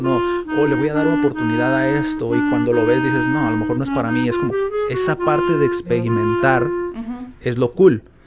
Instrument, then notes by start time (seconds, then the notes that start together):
clarinet
0.00 F4
0.44 D#4
0.90 D4
1.32 D#4
2.28 D4
2.68 D#4
3.81 C#4
4.04 D#4
4.27 F4
4.49 G4
4.70 G#4
4.91 F#4
5.16 F4
5.82 F3
6.04 F4